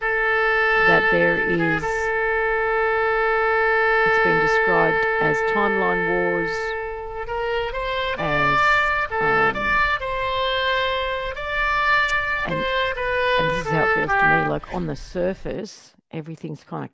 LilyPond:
\new Staff \with { instrumentName = "oboe" } { \time 4/4 \tempo 4 = 132 a'2.~ a'8 gis'8 | a'1~ | a'1~ | a'1 |
ais'4 c''4 d''2 | a'4 d''4 c''2~ | c''4 d''2~ d''8 c''8~ | c''8 b'4. a'4 g'4 | }